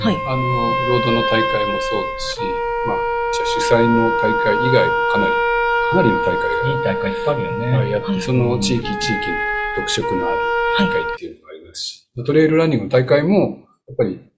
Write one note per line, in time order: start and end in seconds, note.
0.00 2.35 C5
2.36 8.82 A#4
8.82 10.00 G#4
10.00 11.17 A#4